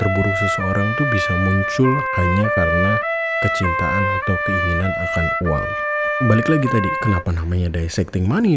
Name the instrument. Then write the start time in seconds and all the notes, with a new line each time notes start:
trumpet
0.00 E5
0.59 D5
1.83 C5
2.42 D5
3.02 E5
3.63 C5
4.21 D5
4.82 E5
5.44 D5
6.64 C5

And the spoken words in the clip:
terburuk seseorang tuh bisa muncul hanya karena kecintaan atau keinginan akan uang balik lagi tadi kenapa namanya dissecting money